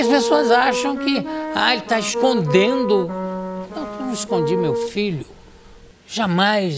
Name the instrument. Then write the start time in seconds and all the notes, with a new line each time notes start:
bassoon
0.00 A#3
0.62 B3
0.93 C#4
1.23 D#4
1.85 G#3
2.12 A#3
2.44 B3
3.07 F#3
3.68 G#3
4.27 A#3